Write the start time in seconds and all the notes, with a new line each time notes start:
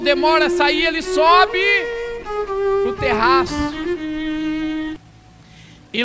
0.00 F4
1.02 F#4
1.26 G#4
1.48 A#4
2.25 G#4
2.46 G4
2.97 G#4
3.22 F4
3.49 D4
3.72 D#4
3.84 F4
3.96 D#4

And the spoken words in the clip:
demora a sair, ele sobe para o terraço. E